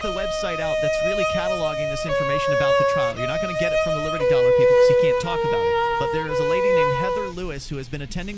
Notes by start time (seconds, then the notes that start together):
0.00 D#5
2.08 C#5
3.16 D#5
4.19 B4
5.23 A#4
6.27 B4